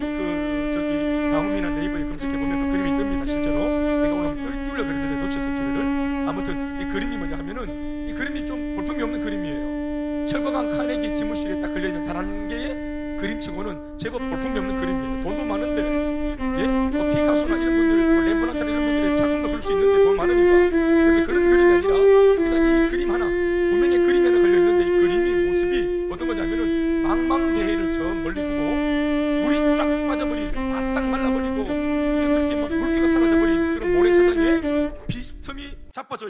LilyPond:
\new Staff \with { instrumentName = "viola" } { \time 4/4 \tempo 4 = 55 d'2 cis'4 d'4 | cis'2. d'4~ | d'1~ | d'4 c'4 d'4 c'8 d'8 |
e'4 d'4 g'8 f'8 e'8 f'8 | g'8 e'8 f'2. | e'2 d'2 | c'4 d'4 e'4 f'8 e'16 d'16 | }